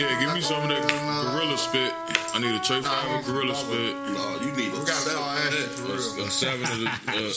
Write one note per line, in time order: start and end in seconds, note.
0.00 0.41 E4
0.43 1.23 D4
1.23 2.42 E4
2.42 2.82 F#4
2.83 3.03 E4
3.04 3.22 D4
3.22 6.46 C#4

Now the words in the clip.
yeah. Give me some of that there and, uh, gorilla spit. I need a tray Nah, I five need of gorilla spit. No, you need a We gotta seven call for Ashley for real. a seven of the,